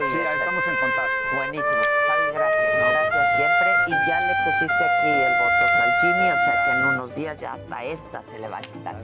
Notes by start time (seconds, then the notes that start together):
0.00 C5
1.56 D5
2.36 D#5
3.10 F5
3.90 G5
4.67 F5